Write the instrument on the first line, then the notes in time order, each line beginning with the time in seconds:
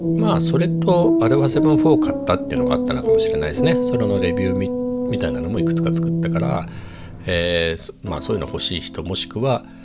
tuba
0.00 E3
1.01 E4
1.54 D#4
2.03 C#4
2.54 B3
3.03 A3
3.56 B3
5.55 E3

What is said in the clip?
まあそれとアルファ7-4を買ったっていうのがあったのかもしれないですね。それのレビューみみたいなのもいくつか作ったから、えー、まあそういうの欲しい人もしくは